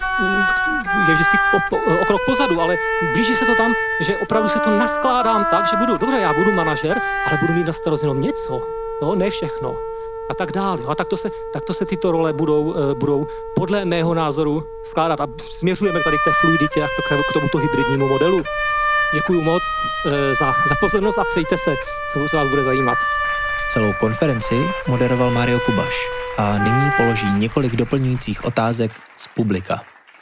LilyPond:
\new Staff \with { instrumentName = "oboe" } { \time 4/4 \tempo 4 = 70 fis'4 g'4 a'8 b'8 a'4~ | a'4 d'4 e'4 a'4 | g'4 a'2.~ | a'1~ |
a'2~ a'8 d''4 c''8~ | c''8 ais'8 c''8 d''4 dis''4 d''8~ | d''8 ais'8 c''8 d''2~ d''8~ | d''8 c''8 b'2 g'4 | }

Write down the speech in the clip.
mm, je vždycky po, po, o krok pozadu, ale blíží se to tam, že opravdu si to naskládám tak, že budu, dobře, já budu manažer, ale budu mít na starost jenom něco, jo, ne všechno a tak dále. A tak to se, tak to se tyto role budou, eh, budou podle mého názoru skládat. A směřujeme tady k té fluiditě a k tomuto hybridnímu modelu. Děkuji moc eh, za, za pozornost a ptejte se, co se vás bude zajímat. Celou konferenci moderoval Mario Kubaš a nyní položí několik doplňujících otázek z publika.